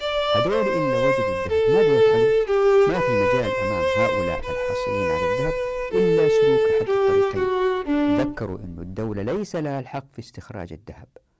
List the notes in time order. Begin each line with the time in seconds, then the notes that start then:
0.00 D5
0.50 C5
1.48 A4
2.47 G4
2.94 B4
3.42 C5
4.43 B4
5.90 A4
6.86 G4
7.35 F#4
7.84 D4